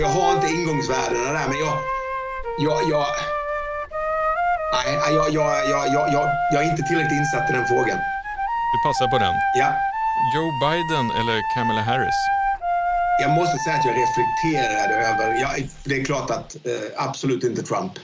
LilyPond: \new Staff \with { instrumentName = "flute" } { \time 4/4 \tempo 4 = 124 g'4 ais'2 c''4~ | c''4 ais'4 d''2 | dis''4 f''8 dis''8 d''4 dis''4 | f''2 g''2~ |
g''4 gis''16 g''16 ais''4 g''4.~ | g''8 a''4 ais''2 a''8~ | a''8 g''4. f''2 | a''2 g''2 | }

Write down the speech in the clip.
Jag har inte ingångsvärdena där men jag... jag, jag nej, jag, jag, jag, jag, jag är inte tillräckligt insatt i den frågan. Du passar på den? Ja. Joe Biden eller Kamala Harris? Jag måste säga att jag reflekterade över... Ja, det är klart att eh, absolut inte Trump.